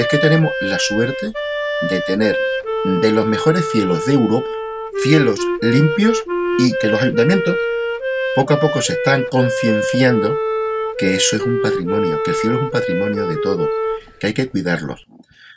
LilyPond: \new Staff \with { instrumentName = "clarinet" } { \time 4/4 \tempo 4 = 137 d''4 c''2 d''4~ | d''4 c''4 a'2~ | a'2.~ a'16 g'8.~ | g'16 f'8 ais'4 a'8 f'4 c''8.~ |
c''16 ais'2 c''4 d''8.~ | d''16 b'4 c''4.~ c''16 a'4~ | a'4 b'4 g'4 a'4~ | a'4 b'4 a'8 gis'8 a'4 | }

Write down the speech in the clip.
es que tenemos la suerte de tener de los mejores cielos de Europa, cielos limpios y que los ayuntamientos poco a poco se están concienciando que eso es un patrimonio, que el cielo es un patrimonio de todos, que hay que cuidarlos.